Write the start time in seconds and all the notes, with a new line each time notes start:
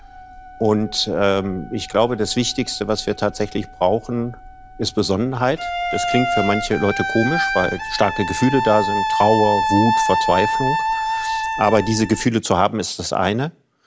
0.00 F#5
5.57 F5
6.70 G5
7.79 A5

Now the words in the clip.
Und ähm, ich glaube, das Wichtigste, was wir tatsächlich brauchen, ist Besonnenheit. Das klingt für manche Leute komisch, weil starke Gefühle da sind, Trauer, Wut, Verzweiflung. Aber diese Gefühle zu haben, ist das eine.